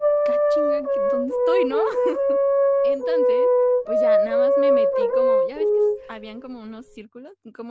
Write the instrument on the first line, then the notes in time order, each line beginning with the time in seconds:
horn
0.00 D5
0.84 C#5
1.29 B4
1.70 A4
1.92 B4
2.13 C#5
2.99 B4
3.85 D#5
4.28 C#5
4.92 C5
5.00 A#4
5.09 C5
5.56 G#4